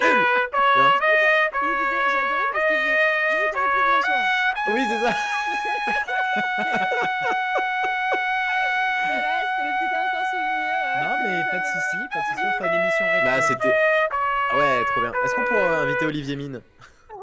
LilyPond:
\new Staff \with { instrumentName = "trumpet" } { \time 4/4 \tempo 4 = 119 b'4 cis''4 dis''4 cis''4~ | cis''4 dis''2 cis''4 | fis''4 gis''2. | fis''1~ |
fis''1~ | fis''1 | gis''8 fis''8 e''2 dis''4 | cis''2 b'2 | }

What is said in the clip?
Je vous dirais- il faisait, j'adorais parce qu'il faisait, je vous dirai plus bonsoir. Oui, c'est ça. Voilà, c'était le petit instant souvenir. euh, Non mais pas de souci, pas de souci, on fera une émission rétro. Bah, c'était-. Ah ouais, trop bien. Est-ce qu'on pourrait inviter Olivier Mine? Ah